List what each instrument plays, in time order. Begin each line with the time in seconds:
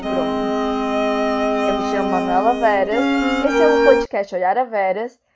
0.00 bassoon G#3, clarinet C4, horn G#4, violin D#5
2.90 clarinet C#4, bassoon C#4, violin F5
3.19 bassoon C4
3.46 bassoon A#3, horn A#4, violin G5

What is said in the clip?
por homens? Eu me chamo Manuela Veras, esse é o podcast Olhar a Veras